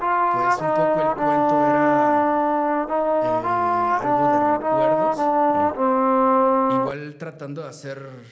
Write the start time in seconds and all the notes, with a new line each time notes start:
0.00 F4
0.58 D#4
1.16 D4
2.88 D#4
3.43 F4
4.02 D4
4.60 D#4
5.16 D4
5.75 C4